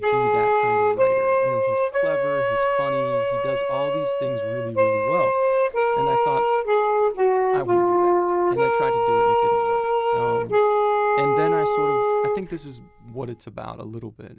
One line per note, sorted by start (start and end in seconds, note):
0.00 0.95 G#4
0.96 1.91 C5
1.91 4.75 C#5
4.75 5.70 C5
5.73 6.64 A#4
6.64 7.11 G#4
7.13 7.61 F#4
7.64 8.55 F4
8.55 10.45 A#4
10.49 12.40 G#4